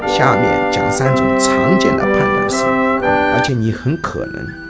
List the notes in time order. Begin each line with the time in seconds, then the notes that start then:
0.00 B3 D4 G4 F5
1.01 C4 E5
1.99 G3 B3 D5
2.49 C4 E5
2.99 B3 D4 G5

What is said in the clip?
下面讲三种常见的判断失误啊，而且你很可能